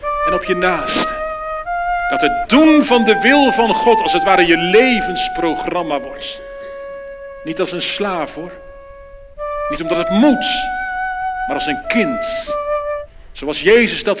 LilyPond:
\new Staff \with { instrumentName = "flute" } { \time 4/4 \tempo 4 = 147 d''4 dis''2. | f''2 dis''8 d''8 g''4~ | g''4 a''4 g''4 fis''4~ | fis''2 cis''2~ |
cis''1~ | cis''2. d''4 | e''4 fis''2.~ | fis''4 e''4. d''4. | }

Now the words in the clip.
en op je naaste. Dat het doen van de wil van God als het ware je levensprogramma wordt. Niet als een slaaf hoor. Niet omdat het moet, maar als een kind. Zoals Jezus dat